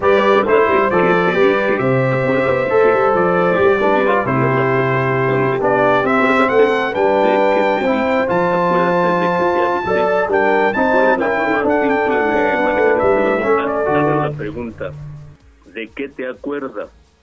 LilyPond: <<
  \new Staff \with { instrumentName = "trumpet" } { \time 4/4 \tempo 4 = 134 d''4 c''4 d''2 | e''2. d''4~ | d''4. c''2~ c''8~ | c''8 d''4 e''4 fis''4 g''8~ |
g''2~ g''8 a''4.~ | a''2. g''4 | a''4 g''4 fis''8 g''8 fis''4~ | fis''4 e''4. d''4. | }
  \new Staff \with { instrumentName = "horn" } { \time 4/4 b'4 c''2 b'4 | c''1~ | c''8 b'4 g'2~ g'8~ | g'2~ g'8 a'4 b'8~ |
b'4. c''2~ c''8~ | c''2 d''4 ais'4 | c''4 ais'8 a'2~ a'8 | b'2 a'2 | }
  \new Staff \with { instrumentName = "trombone" } { \time 4/4 g'4 e'4 a'4 g'4~ | g'2 a'2 | g'8 d'8 f'8 e'2~ e'8~ | e'8 d'4 c'2 d'8~ |
d'4. e'4 f'4.~ | f'2 a'4 d'4 | dis'4 e'4 d'2~ | d'2 cis'4 fis'4 | }
  \new Staff \with { instrumentName = "tuba" } { \time 4/4 g4 a8 g8 f4 g4 | c4 c'8 b8 a8 g8 f4 | g4. c2~ c8~ | c8 b4 c'4 a4 g8~ |
g4. c'4 f4.~ | f4 f'4 fis4 g4 | c'4 cis'4 d'4. cis'8 | b8 a8 g4 a4 d4 | }
>>